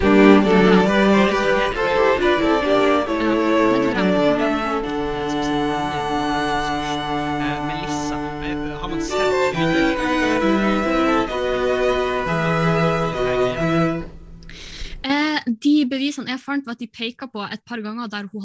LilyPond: <<
  \new Staff \with { instrumentName = "violin" } { \time 4/4 \tempo 4 = 137 g'4 d''2. | c''4 d''2 cis''4~ | cis''4 d''4 e''4 fis''4~ | fis''1~ |
fis''1~ | fis''8. a''4 g''4 fis''4 e''16~ | e''4.~ e''16 dis''2~ dis''16 | e''2 dis''4 e''4 | }
  \new Staff \with { instrumentName = "violin" } { \time 4/4 d'4 a'4 b'8 c''8 b'4 | a'4 b'8 a'8 g'4 a'4~ | a'1~ | a'1~ |
a'1~ | a'8. d''8 c''8 b'2~ b'16~ | b'4~ b'16 a'8 b'2~ b'16~ | b'1 | }
  \new Staff \with { instrumentName = "viola" } { \time 4/4 ais4 d'4 g'2 | a'8 g'8 f'8 e'8 d'4 e'4~ | e'4 d'4. cis'8 d'4~ | d'1~ |
d'1~ | d'16 e'8 fis'4 e'4 dis'4 e'16~ | e'16 dis'8 e'4 fis'2~ fis'16 | gis'2 fis'4 e'4 | }
  \new Staff \with { instrumentName = "cello" } { \time 4/4 g4 fis4 g4 g'4 | f'8 e'8 d'8 c'8 ais4 a4~ | a4 fis8 d8 a4 d4~ | d1~ |
d1~ | d4.~ d16 e8 cis'8 b8 a8 g16~ | g8. c'4 b2~ b16 | e2 b,4 e4 | }
>>